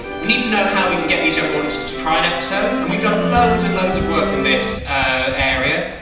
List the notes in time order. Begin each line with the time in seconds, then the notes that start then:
0.00 B3 D4 G4 G5
0.96 F5
1.91 C4 E5
2.87 F3 A4 D5
3.38 E5
3.60 F5
3.84 G3 G4 E5
4.31 A3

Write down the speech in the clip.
we need to know how we can get these young audiences to try an episode. And we've done loads and loads of work in this uh, area